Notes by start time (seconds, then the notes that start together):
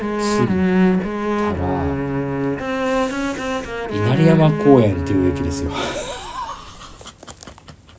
0.00 G#3
0.47 F#3
1.03 G#3
1.55 C#3
2.59 C4
3.10 C#4
3.37 C4
3.64 A#3
3.89 G#3
4.14 F#3
4.42 G#3
4.89 C#3